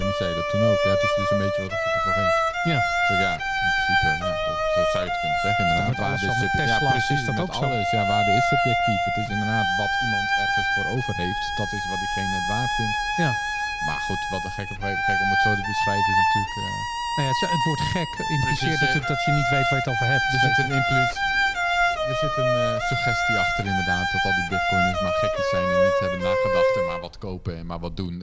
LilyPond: \new Staff \with { instrumentName = "violin" } { \time 4/4 \tempo 4 = 71 d''2 e''4 f''4 | g''4 dis''4 f''4 g''4~ | g''4 f''2 g''4~ | g''4 gis''2.~ |
gis''4. g''4 a''4 ais''8~ | ais''4. a''8 g''8 f''4 g''8~ | g''8 f''8 g''8 f''8 dis''4 f''4 | g''4 f''8 dis''8 cis''4 c''4 | }